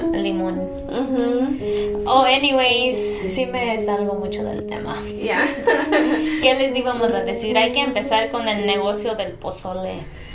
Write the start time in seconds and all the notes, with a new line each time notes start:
0.00 E4
0.53 C#4
1.06 C4
1.59 G#3
2.14 C#4
2.66 A#3
2.90 G#3
3.20 F#3
3.74 G#3
5.34 C#4
5.86 D#4
6.41 C#4
6.67 B3
6.97 A#3
7.48 B3
8.01 C#4
8.56 G#3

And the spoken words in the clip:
limón. Uh Oh, anyways, sí me salgo mucho del tema. Ya. ¿Qué les íbamos a decir? Hay que empezar con el negocio del pozole.